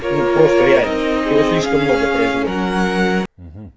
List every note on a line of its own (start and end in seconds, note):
0.00 0.81 A#3
0.00 0.81 F4
0.00 1.22 A#4
0.00 0.83 C#5
0.81 1.65 C4
0.81 1.60 D#4
0.81 1.63 D#5
1.23 2.45 G#4
1.60 3.23 C#4
1.60 2.46 C#4
1.60 2.44 F5
2.45 3.26 F#3
2.45 3.26 A#4
2.45 3.26 F#5